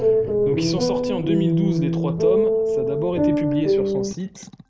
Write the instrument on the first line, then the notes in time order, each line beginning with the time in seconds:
tuba
0.00 A3
0.27 G#3
0.53 E3
0.77 B3
1.22 E3
2.18 A3
3.17 D4
3.64 G3